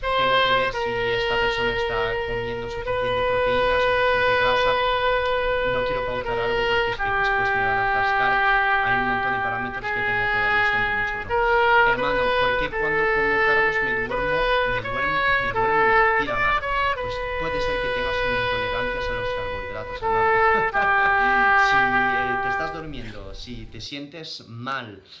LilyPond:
\new Staff \with { instrumentName = "oboe" } { \time 4/4 \tempo 4 = 84 c''4 ais'2. | b'1~ | b'8. ais'4 g'2~ g'16~ | g'4.~ g'16 gis'2 ais'16~ |
ais'8. b'4 a'2 b'16~ | b'8. cis''4 a'4 d''8 cis''8 b'16~ | b'1 | a'4 g'2. | }